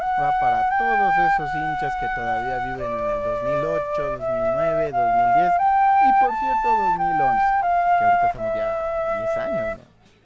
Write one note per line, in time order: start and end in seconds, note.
0.00 0.70 F#5
0.70 1.38 G5
1.38 2.78 F#5
2.78 4.17 D5
4.18 4.88 E5
4.91 5.58 F5
5.58 6.27 G5
6.27 6.97 A5
6.98 7.62 G5
7.62 8.32 F5
8.37 9.76 E5